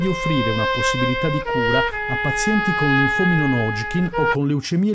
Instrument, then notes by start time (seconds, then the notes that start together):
oboe
0.00 C5
1.45 A#4
1.91 G#4
4.13 A#4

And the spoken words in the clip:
di offrire una possibilità di cura a pazienti con linfomi non Hodgkin o con leucemie